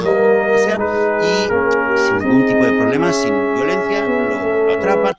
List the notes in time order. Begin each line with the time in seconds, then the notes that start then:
0.00 G3 A#3 A#4 D#5
0.76 G#3 D#4 G#4 B4
1.49 A#3 C#4 A#4
1.85 G4
2.20 C4 D#4 G#4 D#5
2.96 C#4 E5
4.06 B3
4.41 A3 A4
4.78 G#3 B4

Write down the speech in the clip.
o lo que sea. Y sin ningún tipo de problema, sin violencia, lo, lo atrapan